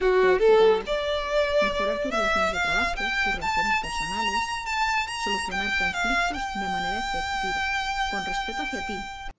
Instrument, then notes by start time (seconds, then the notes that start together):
violin
0.00 F#4
0.39 A4
0.86 D5
2.11 E5
2.53 F5
2.96 G5
3.41 A5
3.83 A#5
4.66 A5
5.07 A#5
5.51 G5
5.93 F5
6.33 G5